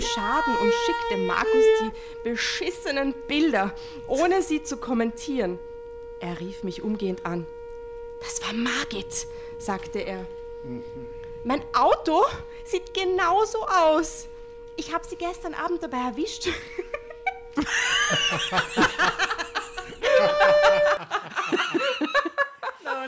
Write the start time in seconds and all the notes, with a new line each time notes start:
0.02 A#4
1.42 A4
1.91 A#4
20.04 D5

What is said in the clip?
Schaden und schickte Markus die beschissenen Bilder, ohne sie zu kommentieren. Er rief mich umgehend an. Das war Margit, sagte er. Mein Auto sieht genauso aus. Ich habe sie gestern Abend dabei erwischt. No,